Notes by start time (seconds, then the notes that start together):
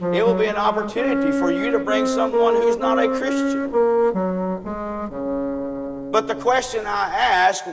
0.00 F3
0.24 F#3
0.44 G#3
0.95 C#4
1.86 C4
2.30 A#3
2.79 C4
3.22 C#4
3.72 A#3
4.13 F#3
4.64 G#3
5.09 C#3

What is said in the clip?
It will be an opportunity for you to bring someone who's not a Christian. But the question I ask